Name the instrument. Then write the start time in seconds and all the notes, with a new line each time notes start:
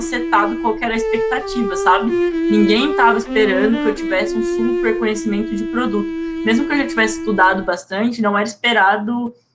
viola
0.00 E4
0.94 A4
1.40 G4
2.08 F4
2.31 E4
2.76 G4
3.26 C4
3.71 D4
3.96 E4
4.17 F4
5.13 E4